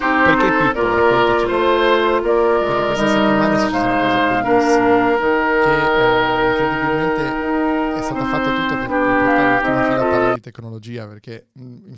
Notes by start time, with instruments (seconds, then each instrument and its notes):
0.00 bassoon C4, clarinet D#4, oboe G4, flute C5
0.37 oboe A4
0.73 bassoon A#3, clarinet F4, oboe A#4, flute D5
1.46 bassoon A3, flute C5, oboe C5
2.23 bassoon A#3, oboe A#4, flute D5
2.60 bassoon G#3
2.95 bassoon G3, clarinet D#4, flute D#5
3.72 bassoon G#3, oboe C5, flute F5
4.42 bassoon A#3, clarinet D4, oboe A#4
5.18 bassoon D#3, clarinet D#4, flute G5
7.40 bassoon D#4
8.13 bassoon C4, oboe C5
8.87 bassoon B3, clarinet D4, oboe G4
9.25 flute F5
9.59 bassoon C4, clarinet D#4, flute D#5
9.99 clarinet F4, oboe A4